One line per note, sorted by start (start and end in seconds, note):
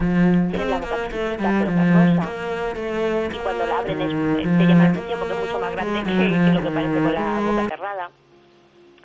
0.00 0.54 F3
0.57 0.83 C4
0.83 1.10 A#3
1.11 1.38 A3
1.38 1.66 G3
1.66 2.21 F3
2.24 2.75 A#3
2.75 3.30 A3
3.31 3.86 A#3
3.88 4.43 D#3
4.43 4.94 F3
4.94 5.77 A#3
5.78 6.05 G#3
6.05 6.29 F#3
6.29 6.57 F3
6.61 7.16 D#3
7.16 7.69 G#3